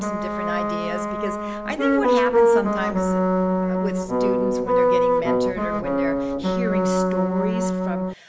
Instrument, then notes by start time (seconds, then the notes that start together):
bassoon
0.00 G#3
1.77 C#4
2.01 B3
2.31 A#3
2.63 G#3
2.93 F#3
4.07 B2
4.65 B3
5.22 B2
5.56 G#3
5.82 C#3
6.42 F#3